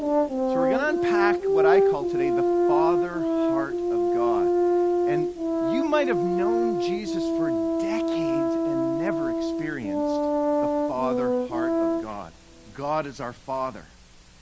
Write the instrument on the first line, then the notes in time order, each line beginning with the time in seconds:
horn
0.00 D4
0.28 C4
0.86 F4
1.40 G4
2.00 F4
3.10 E4
3.68 F4
5.35 E4
5.89 F4
7.02 E4
9.82 D4
10.95 B3
11.50 E4